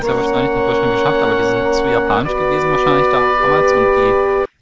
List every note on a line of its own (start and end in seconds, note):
0.00 2.22 A#3
0.00 2.24 C#5
0.00 2.24 F#5
0.06 2.25 C#4
2.24 4.46 B3
2.24 3.36 F#4
2.24 4.46 B4
2.24 4.46 D5
3.37 4.46 G4